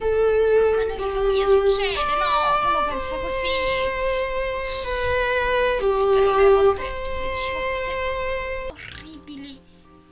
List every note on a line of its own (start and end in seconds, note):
0.00 0.97 A4
0.98 1.95 G4
1.95 2.91 D5
2.91 4.83 C5
4.83 5.79 B4
5.79 6.76 G4
6.77 8.70 C5